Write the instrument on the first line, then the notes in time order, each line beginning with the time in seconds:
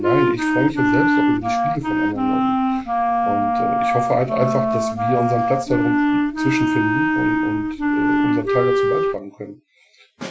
clarinet
0.00 F4
0.35 D#4
0.73 D4
1.40 A#3
1.81 D#4
2.13 C4
2.85 A#3
4.26 A3
4.95 A#3
5.66 D4
6.32 D#4
7.77 D4
8.44 G4